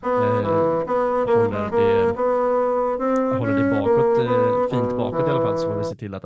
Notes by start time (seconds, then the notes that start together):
0.02 B3
0.42 E3
0.86 B3
1.26 A#3
1.51 G#3
1.71 A#3
2.15 B3
2.98 C4
3.41 C#4
3.83 A#3
4.25 B3
4.69 B2
5.11 E3